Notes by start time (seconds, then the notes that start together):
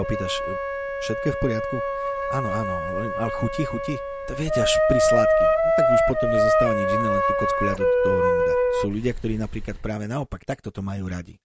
0.00 C#5
4.45 D#5
5.56 E5
6.13 D#5
6.65 C#5
7.78 B4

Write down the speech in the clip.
opýtaš, e, všetko je v poriadku? Áno, áno, ale chutí, chutí. To viete, až pri sladky. No, tak už potom nezostáva nič iné, len tú kocku ľadu do toho rumu dať. Sú ľudia, ktorí napríklad práve naopak takto to majú radi.